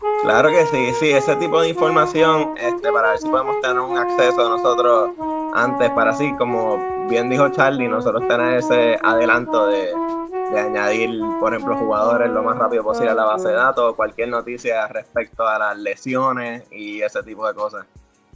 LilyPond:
\new Staff \with { instrumentName = "saxophone" } { \time 4/4 \tempo 4 = 140 gis'4 ais'4. gis'4. | f'4 dis'4 f'8 gis'8 ais'8 dis'8 | gis'8 fis'8 f'2. | dis'4 cis'2 fis'4~ |
fis'2 b4 fis'8 e'8 | dis'4 e'4 dis'4 e'4 | fis'2 e'4 cis'4 | b2 ais4 fis4 | }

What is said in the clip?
Claro que sí, sí, ese tipo de información, este, para ver si podemos tener un acceso nosotros antes, para así, como bien dijo Charlie, nosotros tener ese adelanto de, de añadir, por ejemplo, jugadores lo más rápido posible a la base de datos, cualquier noticia respecto a las lesiones y ese tipo de cosas.